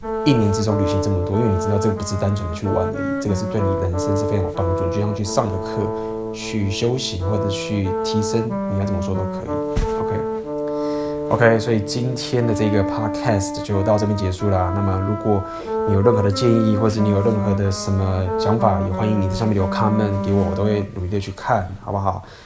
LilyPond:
\new Staff \with { instrumentName = "bassoon" } { \time 4/4 \tempo 4 = 92 a4 d4 a4 gis4 | a8 cis'8 fis8 e8 d4 e4 | a,2. e4 | a4 g4 fis8 d8 a4 |
d2. d'4~ | d'4 dis'4 e'2 | a8 b8 c'4 g4 gis4 | a8 g8 fis4 g2 | }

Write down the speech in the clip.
一年之中旅行这么多，因为你知道这个不是单纯的去玩而已，这个是对你人生是非常有帮助，就像去上个课。去修行或者去提升，你要怎么说都可以。OK，OK，所以今天的这个 Podcast 就到这边结束啦。那么如果 你有任何的建议，或者你有任何的什么想法，也欢迎你在上面留 comment 给我，我都会努力的去看，好不好